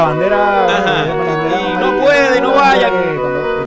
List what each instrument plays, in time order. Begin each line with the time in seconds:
0.00 bassoon B3, clarinet F#4, oboe B4, flute D#5
0.52 bassoon A#3, clarinet G#4, flute F5
0.81 bassoon G#3
1.06 bassoon A#3, clarinet F#4, oboe C#5, flute F#5
1.35 clarinet E4
1.57 bassoon B3, clarinet D#4, oboe B4
2.09 bassoon A#3, clarinet C#4, oboe C#5
2.35 oboe B4
2.62 bassoon F#3, clarinet F#4, oboe A#4
3.13 bassoon B3, oboe B4, flute D#5
3.41 bassoon A#3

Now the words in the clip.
bandera, Ajá, con la y- bandera y no amarilla, puede, ¿cuál es no vaya? que cuando, el